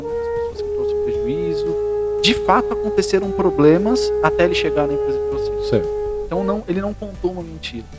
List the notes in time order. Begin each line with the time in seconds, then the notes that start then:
0.00 A#4
0.55 G#4
3.15 G4
3.66 G#4
6.32 A#4